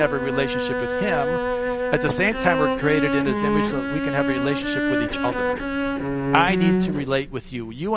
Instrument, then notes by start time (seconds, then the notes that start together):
cello
0.00 B3
2.33 C4
2.80 C#4
3.25 G#3
3.70 C#4
4.62 D4
5.12 C#4
5.32 B3
5.59 C#4
6.00 C#3
6.48 F#3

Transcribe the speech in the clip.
have a relationship with Him. At the same time, we're created in His image so that we can have a relationship with each other. I need to relate with you. You